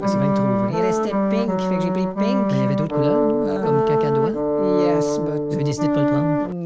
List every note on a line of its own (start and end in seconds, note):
0.00 0.71 G3
0.71 1.07 A3
1.10 1.46 G3
1.46 2.14 F#3
2.14 2.87 G3
2.88 3.60 D3
3.60 4.32 A3
4.32 5.76 D3
5.76 6.48 D4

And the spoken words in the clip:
Ah, c'est bien trouvé. Il restait Pink, fait que j'ai pris Pink. Il y avait d'autres couleurs, nous, Ah. comme cacadois. Yes, but... Vous avez décidé de pas le prendre. No.